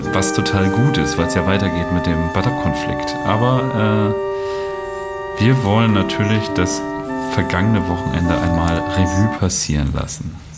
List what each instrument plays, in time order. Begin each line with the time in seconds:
0.00 tuba D#4, trombone G4, horn A#4, trumpet G5
0.58 tuba D4
1.15 tuba C4, horn D#5, trumpet A5
2.35 tuba D4, trombone F#4, horn D5
3.52 tuba G4, trombone G4, trumpet A#5
4.70 tuba F#4
5.89 tuba E4, horn E5
6.46 tuba D4
7.05 tuba C4, trumpet A5
8.23 tuba D4, trombone F#4, horn D5